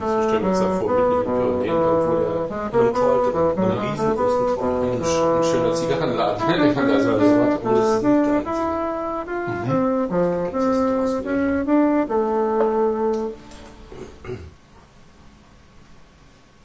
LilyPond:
\new Staff \with { instrumentName = "bassoon" } { \time 4/4 \tempo 4 = 144 a4 fis4 b4 b,4 | e2 gis8 ais8 b4 | e8 fis8 gis8 a8 b4 b,4 | e2.~ e16 e'8 d'16~ |
d'16 cis'4 d'4 a4 d'8.~ | d'16 e'2 f'4 c'8.~ | c'16 f4 c'4.~ c'16 cis'4 | d'4 a2. | }